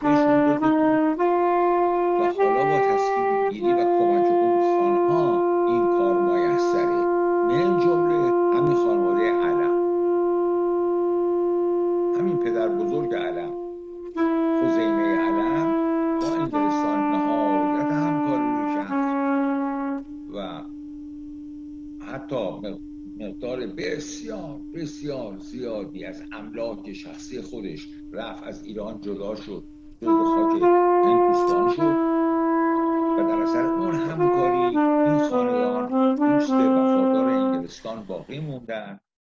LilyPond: \new Staff \with { instrumentName = "saxophone" } { \time 4/4 \tempo 4 = 51 d'8 dis'8 f'4 g'4 f'4~ | f'1~ | f'1 | e'2 d'2 |
cis'4 d'2.~ | d'1~ | d'4. e'8 f'4 e'4~ | e'4 f'8 d'8 b8 c'16 d'16 c'4 | }